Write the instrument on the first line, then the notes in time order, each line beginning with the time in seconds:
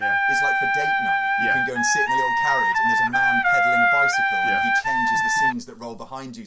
trumpet
0.00 G5
1.74 G#5
2.07 A#5
2.74 A5
3.12 G5
3.43 F5
4.12 G5
4.83 A5